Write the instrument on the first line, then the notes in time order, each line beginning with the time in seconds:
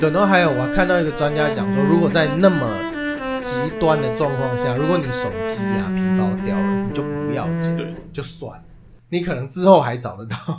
cello
0.00 D4
1.07 A#3
1.30 A3
1.56 G3
2.13 C4
2.41 D4
2.67 E4
2.93 D4
3.18 C4
3.42 B3
3.70 A3
4.24 B3
4.76 C4
5.05 B3
5.32 A3
5.57 G3
5.84 F#3
6.39 G3
6.89 D3
7.41 E3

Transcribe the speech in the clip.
对，然后还有我看到一个专家讲说，如果在那么极端的状况下，如果你手机呀、皮包掉了，你就不要捡，对，就算了。你可能之后还找得到，